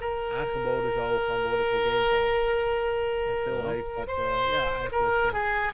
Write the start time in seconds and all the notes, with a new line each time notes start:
0.00 A#4
4.07 C5
4.91 A#4
5.32 G#4